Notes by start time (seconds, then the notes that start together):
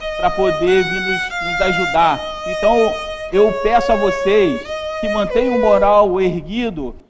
0.00 D#5
0.66 F#5
1.30 F5
1.98 D#5
3.33 C#5
4.65 D#5
5.30 B4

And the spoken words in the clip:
para poder vir nos, nos ajudar. Então, eu peço a vocês que mantenham o moral erguido